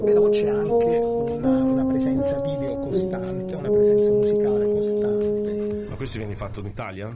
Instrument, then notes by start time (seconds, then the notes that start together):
tuba
0.00 G#3
0.68 A#3
1.43 C4
2.16 C#4
2.91 F#3
3.63 G#3